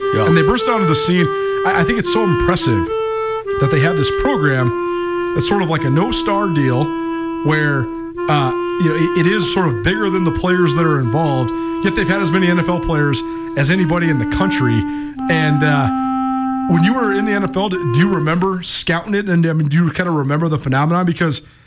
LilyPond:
\new Staff \with { instrumentName = "clarinet" } { \time 4/4 \tempo 4 = 105 g'4 a'4 g'4. f'8~ | f'8 e'8 a'4 g'2 | f'2 e'2~ | e'2~ e'16 f'4.~ f'16~ |
f'4~ f'16 e'4 f'4 e'8.~ | e'1 | dis'8 d'2 c'4.~ | c'2. f'4 | }